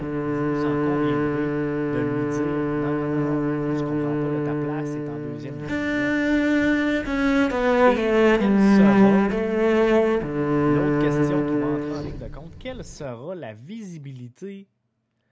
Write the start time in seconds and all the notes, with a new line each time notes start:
0.00 D3
5.68 D4
7.05 C#4
7.50 B3
7.96 A3
8.39 G3
9.30 A3
10.22 D3